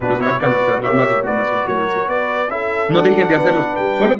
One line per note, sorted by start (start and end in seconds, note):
0.00 0.40 B2
0.00 0.19 D4
0.00 0.40 F#4
0.00 0.20 B4
0.19 0.40 E4
0.19 0.39 C#5
0.39 0.82 B3
0.39 0.84 F#4
0.39 0.81 B4
0.39 0.81 D5
0.82 1.27 A#3
0.82 1.22 G4
0.82 1.25 C#5
0.82 1.24 E5
1.22 1.65 B3
1.22 2.47 F#4
1.22 1.67 B4
1.22 1.67 D5
1.65 2.07 F#3
1.65 2.08 A#4
1.65 2.09 C#5
2.07 2.48 B3
2.07 2.50 B4
2.07 2.50 D5
2.48 2.89 C#4
2.48 2.88 E4
2.48 3.33 A4
2.48 2.92 E5
2.88 4.13 D4
2.88 3.34 D4
2.88 3.76 F#5
3.33 3.76 B3
3.33 4.14 B4
3.76 4.14 G3
3.76 4.14 G5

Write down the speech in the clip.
los marcan nuestras normas de información financiera. No dejen de hacerlos, solo